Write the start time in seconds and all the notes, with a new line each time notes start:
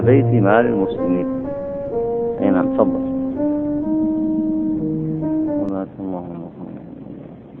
0.00 A#2
0.47 A#3
0.96 C4
1.43 C#4
1.91 A#3
2.38 C4
3.35 D4
3.82 D#4
4.77 D#3
5.21 D#4
5.47 D4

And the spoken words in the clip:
بيت مال المسلمين. أي نعم تفضل.